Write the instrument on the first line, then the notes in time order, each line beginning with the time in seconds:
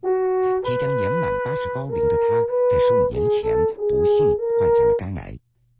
horn
0.03 F#4
0.63 B4
1.89 A#4
2.48 B4
3.12 G#4
3.42 A4
3.78 G#4
4.38 A#4